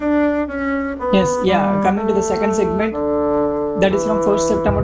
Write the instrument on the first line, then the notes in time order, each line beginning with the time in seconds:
bassoon
0.00 D4
0.48 C#4
0.99 B3
1.46 G3
1.95 A3
2.91 D3
3.89 E3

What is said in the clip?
yes yeah coming to the second segment that is from 1st september